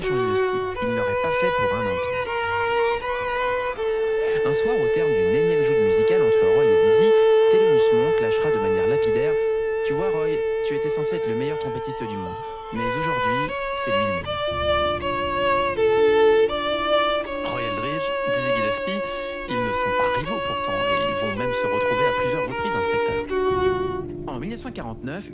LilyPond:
\new Staff \with { instrumentName = "violin" } { \time 4/4 \tempo 4 = 80 fis'4 b'2 ais'4 | b'4 a'2.~ | a'1~ | a'1~ |
a'4 b'4 cis''4 d''4 | cis''4 a'4 d''4 cis''4~ | cis''2 b'4 cis''4~ | cis''8 b'4. ais'4 fis'4 | }